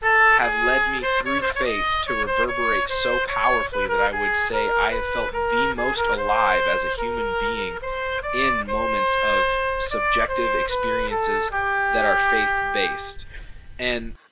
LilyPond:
\new Staff \with { instrumentName = "oboe" } { \time 4/4 \tempo 4 = 146 a'4 gis'4. c''8 cis''8 c''16 cis''16 | dis''4 cis''8 c''8 cis''4 c''4 | cis''4 b'8 ais'8 gis'4 ais'4 | b'4 ais'4 gis'8 ais'8 c''4~ |
c''4 ais'2 c''4 | d''4 c''2. | d''4 c''4 b'4 a'4 | g'1 | }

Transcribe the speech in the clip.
have led me through faith to reverberate so powerfully that I would say I have felt the most alive as a human being in moments of subjective experiences that are faith based. And